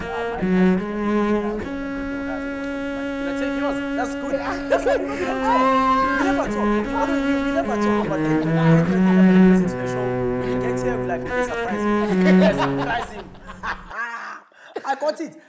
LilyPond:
\new Staff \with { instrumentName = "cello" } { \time 4/4 \tempo 4 = 149 ais4 fis4 gis2 | cis'1~ | cis'1~ | cis'4 c'2 cis'4 |
gis4 cis'2 gis4 | dis4 e4 fis2 | b,1 | b8 ais8 gis4 fis4 cis4 | }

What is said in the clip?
Uh, mine has to definitely be Kazon. I think your Kazon was on the money. Did I take yours? That's good. That's why because we don't talk. We never talk. We, only, we, we never talk about any anything about related to the show. When he gets here, we're like, okay, surprise me. yeah, surprise him. I got it.